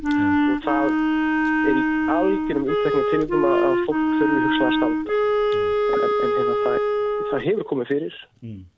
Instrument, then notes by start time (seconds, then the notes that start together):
clarinet
0.00 D4
0.63 D#4
2.64 G#4
3.28 F4
3.87 D#4
5.05 G#4